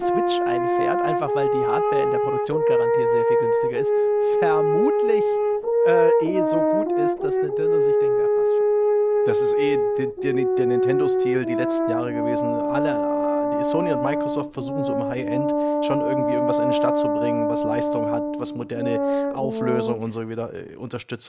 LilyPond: \new Staff \with { instrumentName = "horn" } { \time 4/4 \tempo 4 = 96 f'2 gis'2 | ais'2 gis'2~ | gis'4 ais'4 dis'4 f'8 fis'8 | gis'1~ |
gis'16 fis'2 e'4 d'8.~ | d'2.~ d'16 cis'8.~ | cis'16 d'2.~ d'8.~ | d'2 cis'4 a4 | }